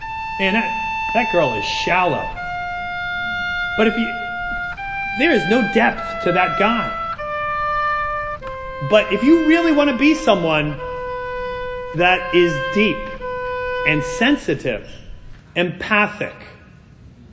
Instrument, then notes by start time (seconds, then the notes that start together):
oboe
0.00 A5
2.35 F5
4.76 G5
5.95 E5
7.17 D5
8.41 C5
10.77 B4
11.97 C5
13.19 B4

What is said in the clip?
Man, that, that girl is shallow. But if you, there is no depth to that guy. But if you really want to be someone that is deep and sensitive, empathic,